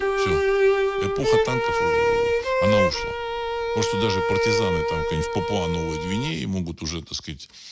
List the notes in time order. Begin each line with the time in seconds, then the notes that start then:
0.00 G4
1.23 A4
1.45 A#4
2.43 C5
2.92 A#4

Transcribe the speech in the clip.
Все. Эпоха танков, она ушла. Потому что даже партизаны там в Папуа-Новой Гвинеи могут уже, так сказать,